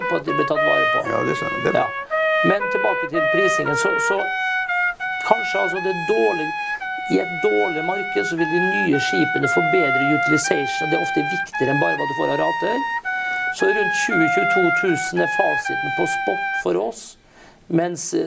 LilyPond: \new Staff \with { instrumentName = "trumpet" } { \time 4/4 \tempo 4 = 115 b'8 cis''8 dis''4 cis''2 | dis''4 b'4 dis''4 ais'4 | fis''4 f''8 fis''4. gis''4~ | gis''4 fis''2. |
gis''4 fis''4 f''2 | g''2 gis''4 ais''4~ | ais''4 fis''4 gis''4 f''4~ | f''8 fis''8 gis''4 g''2 | }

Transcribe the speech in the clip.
på at de blir tatt vare på. Ja, det skjønner jeg. Det. Ja. Men tilbake til prisingen. Så, så kanskje altså det er dårlig i et dårlig marked så vil de nye skipene få bedre utilization, og det er ofte viktigere enn bare hva du får av rater. Så rundt 20 22 000 er fasiten på spot for oss, mens